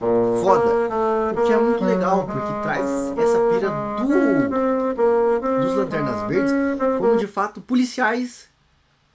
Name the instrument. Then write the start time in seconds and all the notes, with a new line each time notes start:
bassoon
0.01 A#2
0.46 A#3
0.89 A3
1.35 A#3
1.79 F#3
2.27 G#3
2.72 C#3
3.16 A#3
3.61 G#3
4.07 C#4
4.50 C4
4.96 A#3
5.40 C4
5.90 G#3
6.31 C#4
6.78 C4
7.01 A#3